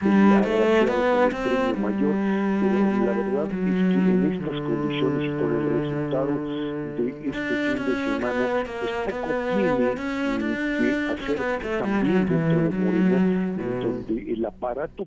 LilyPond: \new Staff \with { instrumentName = "cello" } { \time 4/4 \tempo 4 = 137 g4 a4 b4 c'4 | g1 | fis2 d2~ | d1~ |
d8. d'4 cis'4 b4 ais16~ | ais8. b2 cis'4 d'16~ | d'4. cis'8 b8 a8 g8 fis8 | e4 fis2 b,4 | }